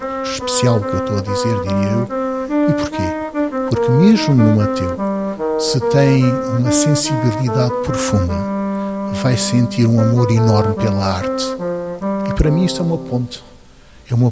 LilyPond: \new Staff \with { instrumentName = "bassoon" } { \time 4/4 \tempo 4 = 145 c'4 b4 c'4 b4 | g4 c'4 d'4 dis'4 | d'8 c'8 ais4 dis'8 d'8 c'4 | g4 dis4 ais4 c'4 |
d'4 dis'4 a8 b8 c'4 | g1 | c'8 b8 a4 g4 c'4 | f4 g4 c2 | }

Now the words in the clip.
especial o que eu estou a dizer, diria eu. E porquê? Porque mesmo num ateu, se tem uma sensibilidade profunda vai sentir um amor enorme pela arte. E para mim isto é uma ponte. É uma